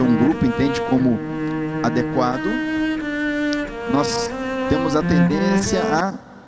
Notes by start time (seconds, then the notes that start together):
0.00 D#3
0.31 A#3
1.00 D#3
2.32 D#4
3.00 D4
3.68 A#3
4.31 C4
5.01 F3
5.30 G3
5.64 A3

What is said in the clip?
ou um grupo entende como adequado, nós temos a tendência a